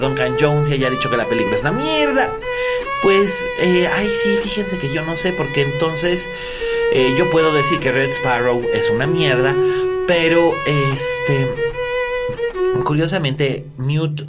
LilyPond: \new Staff \with { instrumentName = "viola" } { \time 4/4 \tempo 4 = 148 a'2 d''4 b'4 | a'2 b'4 cis''4 | b'2 ais'4 b'4~ | b'1~ |
b'16 ais'4 b'4 cis''4 b'8.~ | b'4~ b'16 ais'4 fis'4.~ fis'16~ | fis'4 b'4 cis''4 b'4~ | b'8 ais'8 b'4. ais'8 fis'4 | }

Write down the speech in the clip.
Duncan Jones y haya dicho que la película es una mierda. Pues, eh, ay, sí, fíjense que yo no sé, porque entonces eh, yo puedo decir que Red Sparrow es una mierda, pero este. Curiosamente, Mute